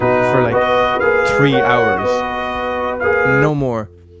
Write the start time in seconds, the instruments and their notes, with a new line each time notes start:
0.00 tuba B2, trombone D#4, horn F#4, trumpet B4
0.50 tuba B3, trombone F#4, horn B4, trumpet D#5
0.99 tuba A#3, trombone G#4, trumpet F5
1.23 tuba G#3
1.48 tuba A#3, trombone F#4, horn C#5, trumpet F#5
1.97 tuba B3, horn B4, trumpet D#5
2.99 tuba A#3, trombone G#4, trumpet F5
3.27 tuba G#3